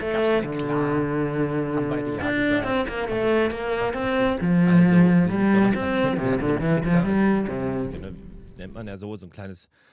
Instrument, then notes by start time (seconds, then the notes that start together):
cello
0.00 A3
0.43 D3
2.20 D4
2.63 C4
2.88 A#3
3.08 A3
3.50 A#3
3.93 C4
4.41 F3
5.29 G3
5.74 C4
6.17 C3
6.40 D3
6.60 E3
6.84 F3
7.03 G3
7.48 C3